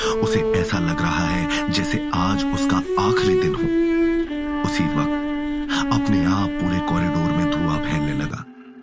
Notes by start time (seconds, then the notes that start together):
0.00 A3
0.72 D4
2.13 C#4
2.84 F#4
3.56 E4
4.27 D4
5.68 C#4
6.37 D4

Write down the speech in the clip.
उसे ऐसा लग रहा है जैसे आज उसका आखिरी दिन हो। उसी वक्त अपने आप पूरे कॉरिडोर में धुआँ फैलने लगा।